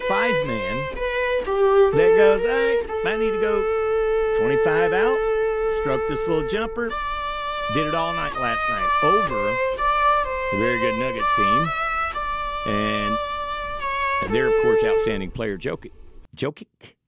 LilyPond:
\new Staff \with { instrumentName = "viola" } { \time 4/4 \tempo 4 = 126 b'4 c''4 b'4 g'4 | a'4 ais'4 a'2~ | a'1~ | a'2~ a'8 d''4.~ |
d''4. dis''4 d''4 c''8~ | c''8 d''4 c''2 d''8~ | d''8 e''4 d''2~ d''8~ | d''4 cis''4 a'2 | }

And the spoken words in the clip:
five man that goes, all right, I need to go 25 out, stroke this little jumper. Did it all night last night over a very good Nuggets team. And they're, of course, outstanding player Jokic. Jokic?